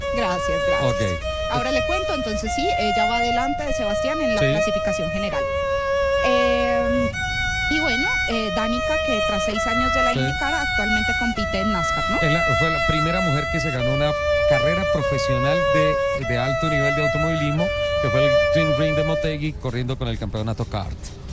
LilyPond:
\new Staff \with { instrumentName = "violin" } { \time 4/4 \tempo 4 = 99 cis''2 dis''2 | f''2 dis''2~ | dis''8. cis''2. fis''16~ | fis''4.~ fis''16 dis''2 e''16~ |
e''8. fis''2 e''4~ e''16~ | e''2~ e''8. d''4~ d''16~ | d''8. cis''2 e''4~ e''16~ | e''4 d''2. | }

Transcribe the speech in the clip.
Gracias, gracias. Ok. Ahora le cuento, entonces sí, ella va adelante de Sebastián en la Sí. clasificación general. Eh, y bueno, eh, Danica, que tras seis años de la Sí. IndyCar, actualmente compite en NASCAR, ¿no? La- fue la primera mujer que se ganó una carrera profesional de, de alto nivel de automovilismo, que fue el Twin Ring de Motegi corriendo con el campeonato kart.